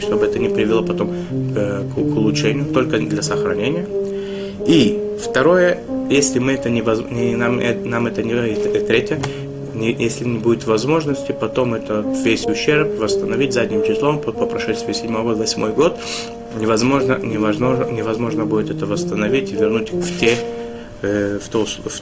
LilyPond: \new Staff \with { instrumentName = "tuba" } { \time 4/4 \tempo 4 = 92 gis8 g8 f4 c4 d4 | dis4 gis4 g4 gis4 | ais4 c'4 cis'4 g4~ | g4 gis4 cis2~ |
cis4 cis'4. c'8 ais8 gis8 | g4 a4 ais2~ | ais2 g8 dis8 ais4 | dis4 f8 g8 a8 f8 ais4 | }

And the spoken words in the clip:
чтобы это не привело потом к, к улучшению, только для сохранения. И второе, если мы это не, не нам, э, нам это не третье, не, если не будет возможности, потом это весь ущерб восстановить задним числом по, по прошествии 7-8 год, невозможно, невозможно, невозможно будет это восстановить и вернуть в, те, э, в, то, в,